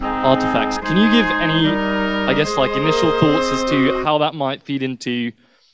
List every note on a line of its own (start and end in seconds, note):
0.00 0.80 G#2
0.00 0.80 C4
0.00 0.82 D#4
0.00 0.81 G#4
0.81 1.62 G#3
0.81 2.42 D#4
0.81 1.63 G#4
0.81 1.62 C5
1.62 2.43 G3
1.62 2.42 A#4
1.62 4.05 D#5
2.42 2.82 G#3
2.42 3.63 G#4
2.42 4.04 C5
2.82 3.22 A#3
3.25 4.05 C4
3.67 4.05 F#4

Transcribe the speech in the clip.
artifacts. Can you give any, I guess, like initial thoughts as to how that might feed into